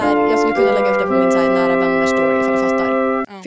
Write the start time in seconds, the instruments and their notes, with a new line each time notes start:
0.00 tuba D4, trombone F4, horn A4, trumpet F5
0.54 tuba G3, trombone G4, horn B4
1.06 tuba C4, horn C5, trumpet E5